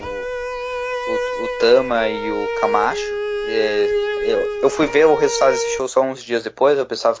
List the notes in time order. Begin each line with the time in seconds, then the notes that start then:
0.00 B4
1.95 A#4
2.89 G#4
4.85 A#4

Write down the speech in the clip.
O, o, o Tama e o Camacho. É, eu, eu fui ver o resultado desse show só uns dias depois, eu pensava